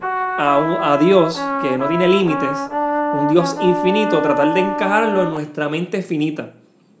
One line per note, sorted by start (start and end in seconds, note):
0.01 0.46 F#4
0.46 1.34 E4
1.34 1.79 C#4
1.79 2.24 E4
2.27 2.70 C#4
2.70 3.36 D4
3.36 3.55 C#4
3.55 5.34 D4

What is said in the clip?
a, Dios que no tiene límites, un Dios infinito, tratar de encajarlo en nuestra mente finita.